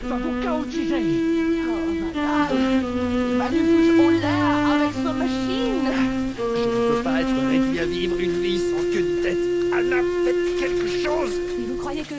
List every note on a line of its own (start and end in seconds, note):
0.02 0.73 B3
0.73 2.14 E4
2.14 2.48 D4
2.48 2.81 C4
2.81 3.51 B3
3.51 4.21 E4
4.21 4.92 D4
4.92 6.33 C4
6.38 7.04 A#3
7.04 7.74 C4
7.78 12.02 F4